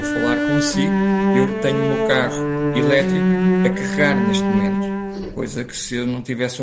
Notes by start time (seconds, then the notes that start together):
0.00 D4
0.73 G3
1.48 A3
2.24 D3
2.98 F#3
3.72 G3